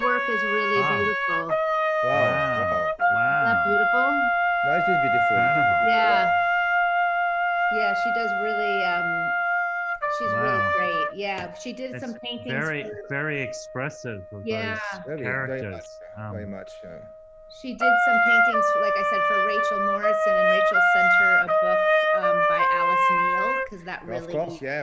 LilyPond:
\new Staff \with { instrumentName = "trumpet" } { \time 4/4 \tempo 4 = 81 cis''2 dis''2 | f''1~ | f''1~ | f''4. d''4. dis''4~ |
dis''1~ | dis''1 | f''4 d''2 dis''4 | f''4 dis''4 d''8 c''4. | }